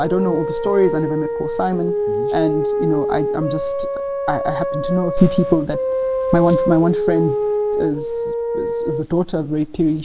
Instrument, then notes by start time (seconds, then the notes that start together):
horn
0.00 A#4
1.70 G#4
3.38 C#5
5.69 C5
6.79 G#4
7.92 A#4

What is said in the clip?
I don't know all the stories. I never met Paul Simon, Mm-hmm. and you know, I, I'm just. I, I happen to know a few people that my one my one friend is, is is the daughter of Ray Phiri.